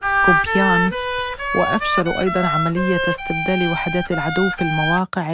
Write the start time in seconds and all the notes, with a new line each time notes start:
0.01 G4
0.45 A4
0.90 B4
1.38 C#5
1.80 D5
2.05 F#5
2.25 E5
2.75 C5
3.17 G5
4.11 F5
4.57 G5